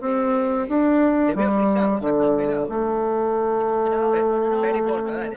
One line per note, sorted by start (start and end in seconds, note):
0.00 0.67 C4
0.68 1.34 D4
1.34 2.00 G3
2.00 2.67 D3
2.68 5.34 A3